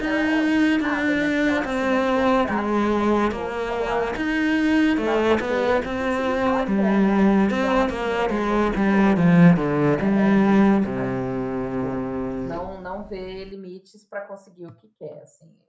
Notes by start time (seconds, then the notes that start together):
0.00 D#4
0.80 D4
1.64 C4
2.49 G#3
3.31 A#3
4.16 D#4
4.97 A3
5.40 B3
5.84 C4
6.66 G3
7.50 C4
7.89 A#3
8.30 G#3
8.75 G3
9.17 F3
9.56 D3
10.00 G3
10.84 C3